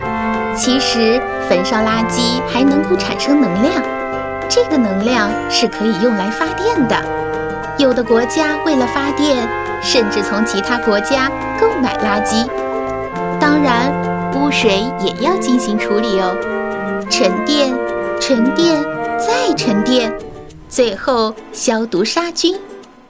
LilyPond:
<<
  \new Staff \with { instrumentName = "flute" } { \time 4/4 \tempo 4 = 95 f''2 e''4 d''4~ | d''4 e''2. | f''4 g''2.~ | g''8. ais''2 gis''4~ gis''16~ |
gis''8. g''4 gis''4 g''4 e''16~ | e''8. f''2.~ f''16 | c''4 d''4 dis''4 f''8 dis''8 | d''4 dis''4 f''4 dis''4 | }
  \new Staff \with { instrumentName = "trumpet" } { \time 4/4 c''4 d''4. c''4. | b'4 c''2. | ais'1~ | ais'8. dis''4 cis''8 c''4. ais'16~ |
ais'4.~ ais'16 c''4 d''4 c''16~ | c''1~ | c''4 ais'2 c''4 | ais'2~ ais'8 gis'8 g'4 | }
  \new Staff \with { instrumentName = "saxophone" } { \time 4/4 a'4 g'2 a'4 | g'1 | f'4 dis'2.~ | dis'8. g'2 gis'8. f'8~ |
f'8. dis'2 d'4 g'16~ | g'8. a'2.~ a'16 | f'2 g'4 f'4~ | f'4 dis'4. d'8 dis'4 | }
  \new Staff \with { instrumentName = "double bass" } { \time 4/4 a4 b4 c'4 f4 | g4 c'2. | d'4 dis'4.~ dis'16 dis4~ dis16~ | dis8. dis'4 e'4 f'4 d'16~ |
d'8. dis'4 c'4 b4 c'16~ | c'8. f2.~ f16 | a4 ais4 a8 g8 a4 | ais8 gis8 g8 dis8 ais4 dis4 | }
>>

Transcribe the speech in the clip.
其实，焚烧垃圾还能够产生能量，这个能量是可以用来发电的。有的国家为了发电，甚至从其他国家购买垃圾。当然，污水也要进行处理哦，沉淀、沉淀再沉淀，最后消毒杀菌。